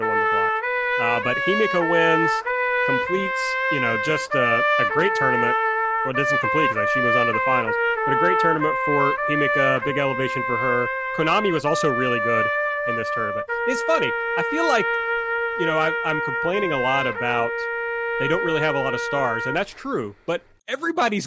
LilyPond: \new Staff \with { instrumentName = "trumpet" } { \time 4/4 \tempo 4 = 98 a'4 b'4 cis''4 a'4 | b'4 c''2 d''4 | a'2 d''8 c''8 d''4 | c''8 ais'8 a'4 c''4 d''4 |
c''2. d''4~ | d''2 ais'2~ | ais'2. c''4 | ais'1 | }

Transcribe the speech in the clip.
have won the block. Uh, but Himeka wins, completes, you know, just a, a great tournament. Well, it doesn't complete because she moves on to the finals, but a great tournament for Himeka, big elevation for her. Konami was also really good in this tournament. It's funny. I feel like, you know, I, I'm complaining a lot about they don't really have a lot of stars, and that's true, but everybody's